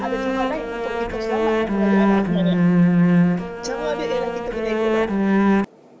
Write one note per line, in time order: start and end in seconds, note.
0.00 0.53 C4
0.53 1.10 A#3
1.11 1.67 A3
1.68 2.24 G3
2.26 3.38 F3
3.38 4.51 A#3
4.52 5.08 A3
5.08 5.64 G3